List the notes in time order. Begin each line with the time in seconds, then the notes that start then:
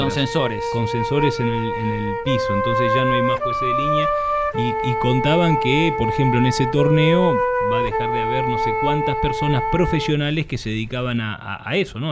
0.00 A#4
2.25 C5
3.39 D5
4.53 A4
6.75 B4
7.90 A4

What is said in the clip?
son sensores. Con sensores en el, en el piso. Entonces ya no hay más jueces de línea. Y, y contaban que, por ejemplo, en ese torneo va a dejar de haber no sé cuántas personas profesionales que se dedicaban a, eso, ¿no?